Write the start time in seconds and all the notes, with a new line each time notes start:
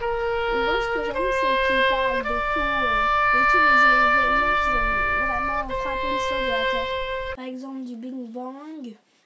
0.00 A#4
1.14 C5
2.24 D5
5.68 C5